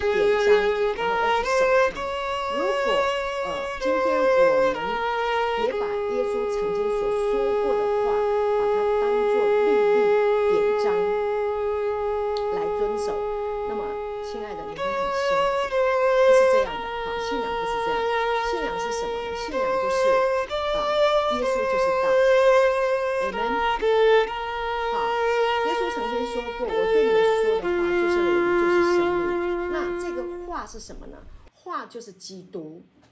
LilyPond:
\new Staff \with { instrumentName = "violin" } { \time 4/4 \tempo 4 = 63 gis'4 ais'8 c''8 cis''2 | c''4 ais'4 gis'2~ | gis'1~ | gis'2.~ gis'8 cis''8~ |
cis''8 c''4 ais'2~ ais'8~ | ais'8 c''4 d''4 c''4.~ | c''8 ais'8 a'8 ais'2~ ais'8 | a'4 f'2. | }